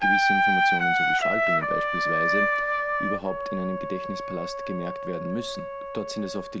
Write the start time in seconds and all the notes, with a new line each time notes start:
0.00 G5
0.80 F#5
1.21 E5
1.61 D5
3.21 C#5